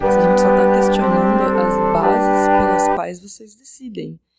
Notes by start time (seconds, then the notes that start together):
0.00 G3 B3 D4 G4
0.99 C4
1.51 A4
2.01 D4 G4 B4